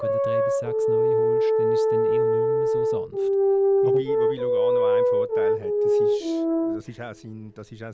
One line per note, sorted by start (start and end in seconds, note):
0.00 0.62 C#5
0.64 3.11 A4
3.12 4.05 G4
4.05 4.36 A4
4.37 5.29 B4
5.29 5.60 A4
5.61 6.20 G#4
6.20 6.82 E4